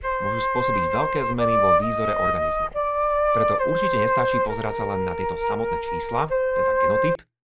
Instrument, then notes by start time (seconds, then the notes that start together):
flute
0.02 C5
1.37 D5
1.80 D#5
2.74 D5
3.58 C5
4.48 A#4
6.29 C5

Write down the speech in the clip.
môžu spôsobiť veľké zmeny vo výzore organizmov. Preto určite nestačí pozerať sa len na tieto samotné čísla, teda genotyp,